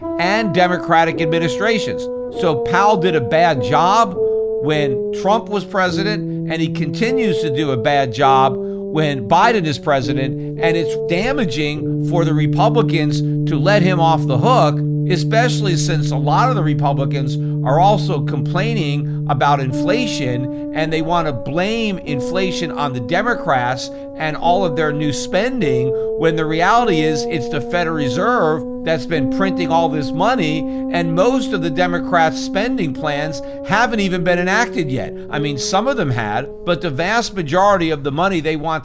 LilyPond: \new Staff \with { instrumentName = "tuba" } { \time 4/4 \tempo 4 = 51 e'4 b4 ais4 b8 a8 | gis8 fis8 e4 a4 g4 | fis8 d8 a4 d2~ | d1~ |
d8. d'4 cis'4 b4 cis'16~ | cis'8. b4 a4 ais4 b16~ | b8. c'2.~ c'16 | cis'4 fis4 gis2 | }